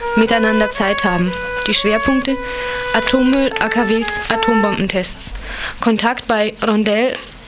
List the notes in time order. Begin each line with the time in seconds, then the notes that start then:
0.00 A#4
0.26 B4
0.74 C#5
1.26 B4
1.74 C#5
2.27 B4
3.50 A4
4.00 G#4
4.29 A4